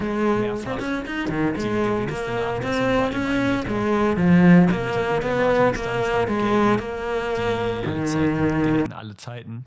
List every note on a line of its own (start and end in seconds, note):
0.00 0.64 G#3
0.65 0.78 C4
0.79 1.05 C#4
1.06 1.29 D#4
1.29 1.55 D#3
1.56 2.08 G#3
2.09 2.62 A#3
2.62 3.12 C4
3.12 3.64 C#4
3.67 4.16 G#3
4.16 4.68 F3
4.71 5.22 A#3
5.22 5.74 B3
5.75 6.27 A#3
6.27 6.78 G#3
6.78 7.83 A#3
7.85 8.86 D#3